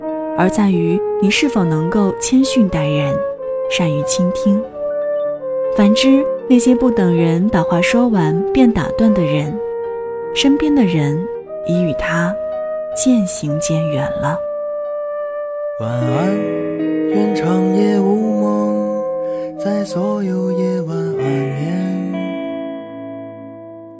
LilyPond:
\new Staff \with { instrumentName = "horn" } { \time 4/4 \tempo 4 = 89 dis'4 gis'4 ais'4. c''8 | cis''4 c''2 d''4 | c''4. ais'4. c''4 | g'4 c''4 ais'2~ |
ais'4 dis''2. | d''1~ | d''4 ais'2 c''4~ | c''4 d''8 c''8 b'4 g'4 | }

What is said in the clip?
而在于你是否能够谦逊待人，善于倾听。反之，那些不等人把话说完便打断的人，身边的人已与他渐行渐远了。晚安，愿长夜无梦，在所有夜晚安眠。